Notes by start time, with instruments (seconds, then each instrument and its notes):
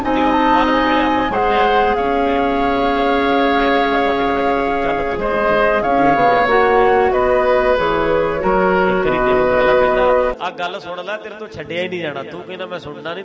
0.00 bassoon C4, clarinet D#4, oboe D#5, flute G#5
0.32 flute A5
0.71 flute G#5
1.29 bassoon G#3, clarinet G#4, oboe C5, flute F#5
1.94 bassoon C#4, oboe C#5, flute F5
5.18 bassoon G#3, oboe C5, flute D#5
5.82 bassoon C#4, oboe C#5, flute F5
6.15 bassoon B3
6.46 bassoon A#3, clarinet F#4, flute F#5
7.11 bassoon B3, oboe B4, flute D#5
7.76 bassoon E3, clarinet G#4, flute C#5
8.39 bassoon F#3, clarinet F#4, oboe A#4
9.04 bassoon B2, oboe B4, flute D#5
9.69 bassoon B3